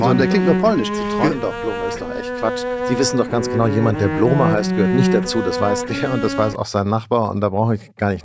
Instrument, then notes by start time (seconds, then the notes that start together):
cello
0.00 F#3
0.69 G#3
1.32 A#3
1.98 B3
3.29 B2
3.63 C#3
3.92 D#3
4.25 E3
4.59 F#3
5.23 B3
5.87 C#4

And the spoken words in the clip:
sondern der doch. klingt nur polnisch. Sie träumen doch, Blome, ist doch echt Quatsch. Sie wissen doch ganz genau, jemand, der Blome heißt, gehört nicht dazu. Das weiß der und das weiß auch sein Nachbar und da brauche ich gar nicht